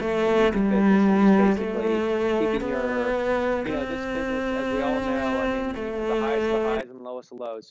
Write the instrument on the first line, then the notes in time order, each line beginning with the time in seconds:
cello
0.00 A3
0.53 G3
1.56 A3
2.60 B3
3.67 C4
5.75 A3